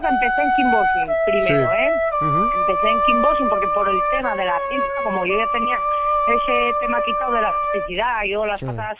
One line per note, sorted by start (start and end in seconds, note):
0.00 1.05 F#5
1.07 2.11 E5
2.11 4.22 D5
4.22 5.27 C#5
5.28 7.91 D5